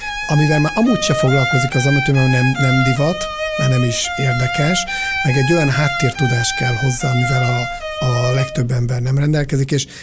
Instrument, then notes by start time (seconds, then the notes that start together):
violin
0.00 G#5
0.85 D#5
1.28 F5
1.70 G5
2.14 G#5
2.55 F5
2.96 D#5
4.03 F5
4.86 G5
5.28 G#5
5.71 F5
6.14 G5
6.99 F5
7.80 D#5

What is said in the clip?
amivel már amúgy se foglalkozik az amatőr, mert nem, nem divat, mert nem is érdekes, meg egy olyan háttértudás kell hozzá, amivel a, a legtöbb ember nem rendelkezik, és